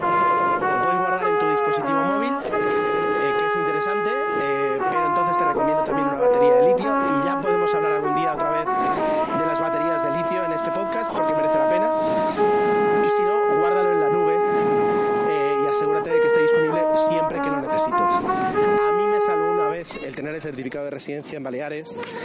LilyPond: \new Staff \with { instrumentName = "trombone" } { \time 4/4 \tempo 4 = 97 f'4 fis'4 gis'4 cis'4 | gis'2.~ gis'8. fis'16 | f'4 dis'8 cis'8 b4 cis'4 | gis'4 fis'8 e'8 fis'8 dis'8 e'4~ |
e'2 dis'2 | gis'1~ | gis'2 ais'4 dis'4 | cis'8 dis'8 f'8 fis'8 gis'2 | }